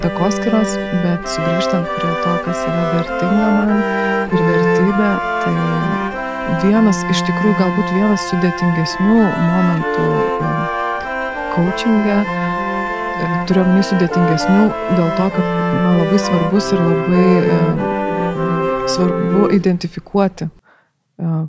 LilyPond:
<<
  \new Staff \with { instrumentName = "clarinet" } { \time 4/4 \tempo 4 = 98 d''2 e''4 d''4 | e''4 f''4 g''4 a''4 | f''4 g''2 a''4~ | a''4. g''8 a''2~ |
a''4 g''2. | a''2 g''4 f''4 | e''4 d''2 c''4~ | c''4 b'4 c''4 a'4 | }
  \new Staff \with { instrumentName = "viola" } { \time 4/4 b'2 c''4 d''4 | c''2 ais'4 a'4 | d''2 c''2~ | c''2. e''4 |
a'4 d''4 c''2~ | c''2~ c''8 ais'8 a'8 b'8 | c''2 b'4 g'4 | a'4 g'2~ g'8 f'8 | }
  \new Staff \with { instrumentName = "trombone" } { \time 4/4 g'1~ | g'4 c'8 d'8 e'4 f'4~ | f'2 e'4 f'4~ | f'2. e'4 |
f'2 e'8 d'8 e'4 | f'2 e'4 f'8 d'8 | e'4 a'4 g'8 f'8 e'4 | f'8 e'8 d'4 c'2 | }
  \new Staff \with { instrumentName = "cello" } { \time 4/4 g2 c'4 b4 | c'8 b8 a4 g4 f4 | ais8 a8 ais8 g8 c'4 f4~ | f4 f'4. e'8 d'8 cis'8 |
d'8 c'8 ais4 c'8 ais8 a8 g8 | f8 g8 a8 f8 c'4 d'4 | a8 g8 f4 g4 c4 | f4 g8 f8 e8 c8 f4 | }
>>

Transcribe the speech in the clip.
takoskiros, bet sugrįžtant prie to, kas yra vertinga man ir vertybė, tai vienas iš tikrųjų galbūt vienas sudėtingesnių momentų um, coachingė, e, turiu omeny sudėtingesnių dėl to, kad na, labai svarbus ir labai e, svarbu identifikuoti, e,